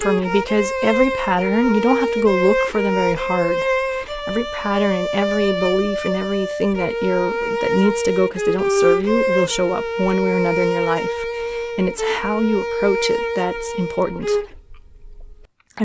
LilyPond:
\new Staff \with { instrumentName = "violin" } { \time 4/4 \tempo 4 = 133 gis'8 ais'8 c''2 ais'4~ | ais'4 c''4 ais'4 c''4~ | c''4 d''2.~ | d''2. ais'4~ |
ais'2~ ais'8 gis'8 g'4 | c''4 ais'2.~ | ais'2~ ais'8 a'8 ais'4~ | ais'2.~ ais'8 gis'8 | }